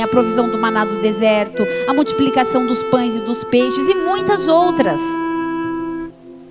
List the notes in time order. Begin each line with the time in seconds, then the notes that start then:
0.00 A4
1.53 B4
2.03 A4
3.57 F#4
4.56 E4